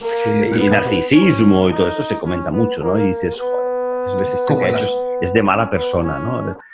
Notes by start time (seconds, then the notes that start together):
0.01 A#3
0.56 B3
1.12 C#4
1.71 D#4
2.24 C#4
2.52 B3
2.81 A#3
3.37 B3
5.46 C#4
5.73 B3
6.02 C#4